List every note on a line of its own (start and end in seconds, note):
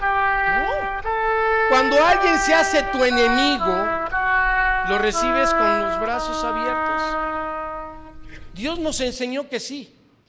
0.00 1.02 G4
1.04 2.05 A4
2.05 3.07 G4
3.09 3.58 F#4
3.58 4.09 E4
4.11 5.11 F#4
5.11 6.10 E4
6.10 8.14 D#4